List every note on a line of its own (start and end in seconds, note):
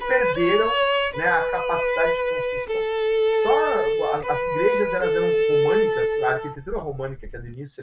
0.00 0.35 B4
0.35 1.12 C#5
1.13 2.66 B4
2.67 4.21 A4
4.23 5.00 B4
5.00 6.54 A4